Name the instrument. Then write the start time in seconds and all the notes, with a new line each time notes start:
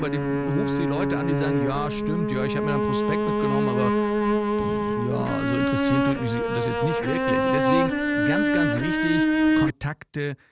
cello
0.00 C#3
1.73 G#3
5.27 C#4
6.15 A#3
7.05 C4
7.89 D4
8.80 D#4